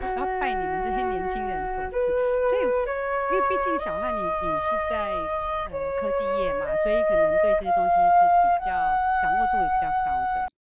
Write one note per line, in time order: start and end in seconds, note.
0.00 1.90 F#4
1.91 2.86 B4
2.86 3.78 C#5
3.78 5.69 D#5
5.70 6.65 C#5
6.65 7.60 D#5
7.64 8.58 F5
8.58 10.48 F#5